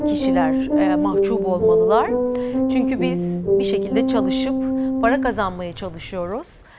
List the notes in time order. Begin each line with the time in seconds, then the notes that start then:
0.00 D4
0.19 C4
0.69 D4
1.12 G3
1.59 A3
2.07 B3
2.52 C4
2.97 F3
3.46 G3
3.90 C4